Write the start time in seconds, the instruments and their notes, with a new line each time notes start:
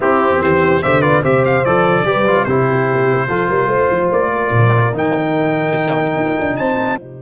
0.00 trombone C4, tuba C4, horn E4, trumpet G4
0.40 tuba E3, horn G4, trumpet C5
0.82 tuba D3, trombone G4, horn C5, trumpet E5
1.01 trombone F4, horn B4, trumpet D5
1.22 tuba C3, trombone G4, horn C5, trumpet E5
1.45 trumpet F5
1.64 tuba F3, trombone A4, trumpet D5
2.04 tuba G3, trombone G4, horn B4
2.27 trombone F4
2.44 tuba C3, trombone E4, horn G4, trumpet C5
3.28 tuba F3, trombone F4, horn A4
3.48 tuba G3, horn A#4
3.67 tuba A3, horn C5
3.89 tuba F3
4.11 tuba A#3, trumpet D5
4.34 horn A#4
4.50 tuba A#2
4.92 tuba D#3, trombone D#4, trumpet G5
6.16 tuba D#4
6.39 tuba D4
6.56 tuba C4, horn C5, trumpet A5